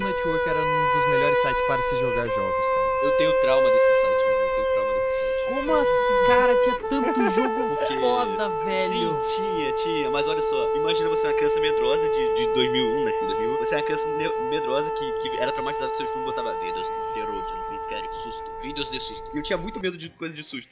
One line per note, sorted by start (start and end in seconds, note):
0.00 2.24 B4
2.26 5.66 C5
5.66 6.79 B4
6.81 19.81 A4